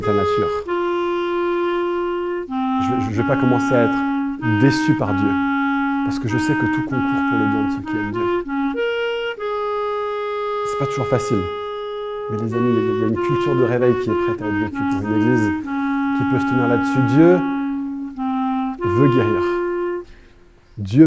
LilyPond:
\new Staff \with { instrumentName = "clarinet" } { \time 4/4 \tempo 4 = 96 gis'4 f'2. | c'4 cis'2 dis'4 | cis'2 dis'4 cis'4~ | cis'8 dis'8 f'8 cis'8 ais'4 gis'4~ |
gis'1 | fis'4 f'4 fis'8 f'8 dis'8 cis'8 | dis'4 cis'2.~ | cis'4 c'4 f'2 | }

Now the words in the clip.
de sa nature. Je ne vais pas commencer à être déçu par Dieu. Parce que je sais que tout concourt pour le bien de ceux qui aiment Dieu. Ce n'est pas toujours facile. Mais les amis, il y a une culture de réveil qui est prête à être vécue pour une église qui peut se tenir là-dessus. Dieu veut guérir. Dieu